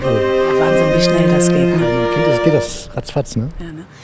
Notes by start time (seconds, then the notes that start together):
0.00 C4 G4 C5 D#5
0.89 F3 F4
1.77 A#3 A#4 D5